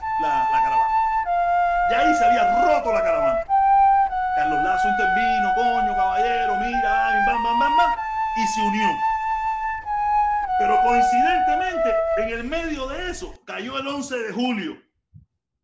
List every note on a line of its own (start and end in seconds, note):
0.00 1.24 A5
1.24 2.81 F5
2.81 3.43 E5
3.47 4.08 G5
4.08 6.70 F#5
6.70 7.32 G5
7.32 7.95 A#5
7.95 9.83 A5
9.83 10.45 G#5
10.45 11.68 F#5
11.68 12.31 E5